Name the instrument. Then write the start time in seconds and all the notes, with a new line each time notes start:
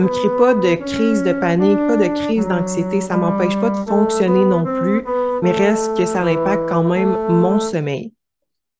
bassoon
0.00 B3
0.78 C#4
1.58 D4
2.36 F#3
3.09 G3
3.85 A3
4.24 B3
4.63 C4
5.05 B3
5.41 A3
6.20 E3
6.94 A3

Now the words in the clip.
me crée pas de crise de panique, pas de crise d'anxiété, ça m'empêche pas de fonctionner non plus, mais reste que ça impacte quand même mon sommeil.